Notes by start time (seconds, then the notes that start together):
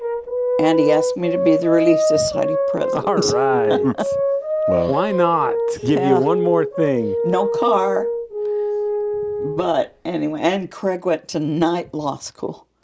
0.00 A#4
0.26 B4
1.19 C#5
1.62 D#5
2.32 C#5
2.76 C5
3.00 G#4
3.95 C#5
4.41 D#5
4.87 C#5
5.09 C5
5.32 A#4
5.79 G#4
6.71 C#5
6.94 A#4
8.30 G#4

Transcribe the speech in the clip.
and he asked me to be the Relief Society president. All right. Well, Why not give Yeah. you one more thing? no car. But anyway, and Craig went to night law school.